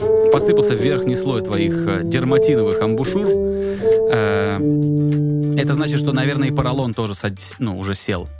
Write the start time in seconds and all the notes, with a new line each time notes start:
0.00 A3
0.39 G#3
0.78 F#3
1.53 E3
2.28 A3
3.04 F#3
3.22 G3
3.81 A3
4.56 D3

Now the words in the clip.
Посыпался верхний слой твоих э, дерматиновых амбушюр, э, это значит, что, наверное, и поролон тоже сад- ну, уже сел.